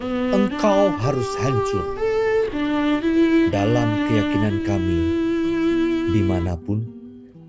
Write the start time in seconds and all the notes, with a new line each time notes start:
0.00 B3
0.50 D4
1.02 G4
1.96 A4
2.52 D4
3.02 E4
3.51 D4
4.48 E4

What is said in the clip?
engkau harus hancur. Dalam keyakinan kami, di mana pun